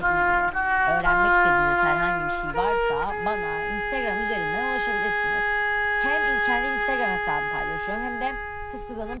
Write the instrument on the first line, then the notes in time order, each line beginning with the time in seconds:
oboe
0.00 F4
0.53 F#4
1.03 F4
2.53 A#4
3.08 G#4